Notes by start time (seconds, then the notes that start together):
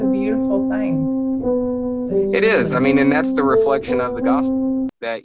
0.00 C4
1.42 B3
2.10 G3
2.79 C4
3.49 A3
3.87 B3
4.21 C4